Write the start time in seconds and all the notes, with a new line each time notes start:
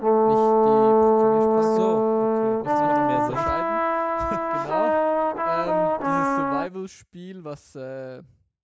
0.00 A3
2.65 D4
3.35 E4
4.69 D#4
5.36 E4
5.66 D#4
6.01 C#4